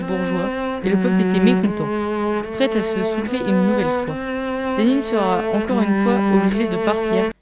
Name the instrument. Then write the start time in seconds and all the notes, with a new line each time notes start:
cello
0.00 C4
0.82 F#3
1.66 G#3
2.44 A3
3.26 B3
4.07 C4
4.86 A3
5.69 G3
6.53 A3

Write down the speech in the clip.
bourgeois et le peuple était mécontent, prêt à se soulever une nouvelle fois. Lénine sera encore une fois obligé de partir,